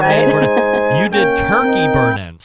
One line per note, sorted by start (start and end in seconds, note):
0.00 1.10 D#4
0.00 1.07 C5
0.00 1.08 G#5
0.07 1.14 G#3
1.10 1.61 A#3
1.10 1.63 C#4
1.10 2.17 A#4
1.10 2.17 G5
1.61 2.15 C4
1.61 2.17 D#4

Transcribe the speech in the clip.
man's burn ends. You did turkey burn ends.